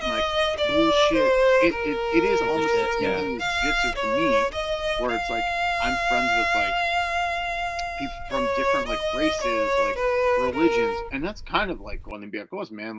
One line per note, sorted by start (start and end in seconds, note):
0.00 0.56 D#5
0.57 1.13 D5
1.13 1.69 C5
1.71 3.38 A#4
3.38 3.95 F5
3.95 4.51 C#5
4.52 5.08 D#5
5.08 8.30 F5
8.30 8.85 C#5
8.85 9.41 D#5
9.41 9.95 C#5
9.95 10.51 B4
10.52 11.08 A#4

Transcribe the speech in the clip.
and like bullshit. It it, it is almost shit, the same yeah. thing as jiu-jitsu to me, where it's like I'm friends with like people from different like races, like religions, and that's kind of like Olympiacos, man.